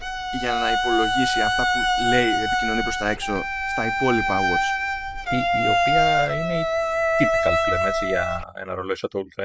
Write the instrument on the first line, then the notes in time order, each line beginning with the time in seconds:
violin
0.00 F#5
3.20 G5
5.26 F5
6.29 E5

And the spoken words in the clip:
για να υπολογίσει αυτά που λέει επικοινωνεί προς τα έξω στα υπόλοιπα watch. Η, η οποία είναι η typical που λέμε έτσι, για ένα ρολόι σαν το Ultra.